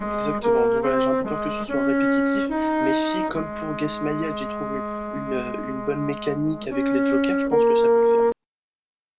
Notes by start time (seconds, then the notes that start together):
0.00 G#3
0.42 A#3
0.82 C4
1.24 G#3
1.68 C#4
2.48 D#4
3.34 G#3
6.69 C#4
7.50 A#3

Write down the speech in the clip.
Exactement. Donc voilà, j'ai un peu peur que ce soit répétitif, mais si, comme pour Guess My Age, j'y trouve une, une, une bonne mécanique avec les jokers, je pense que ça peut le faire.